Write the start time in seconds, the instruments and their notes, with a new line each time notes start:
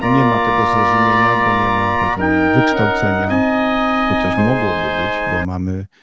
0.00 tuba A#3, trombone F4, oboe D5, trumpet A#5
2.17 tuba D#4, trombone D#4, oboe A#4, trumpet G5
2.70 tuba C#4, trumpet F#5
3.29 tuba C4, oboe D#5, trumpet G#5
4.36 tuba G#3, oboe C5